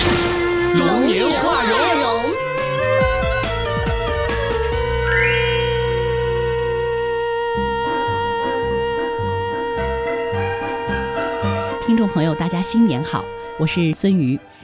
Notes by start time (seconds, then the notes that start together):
0.00 F4
1.17 A#4
2.32 C5
3.48 A#4